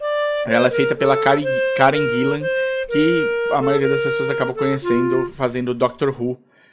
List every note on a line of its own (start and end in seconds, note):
0.00 0.48 D5
0.48 0.71 C5
0.71 0.95 A#4
0.97 1.42 A4
1.42 1.90 C5
1.91 2.39 A#4
2.40 2.88 C5
2.88 3.59 A#4
3.59 3.81 A4
3.81 4.53 A#4
4.54 4.78 A4
4.82 5.30 F4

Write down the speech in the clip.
ela é feita pela Karen Gillan, que a maioria das pessoas acaba conhecendo fazendo Doctor Who,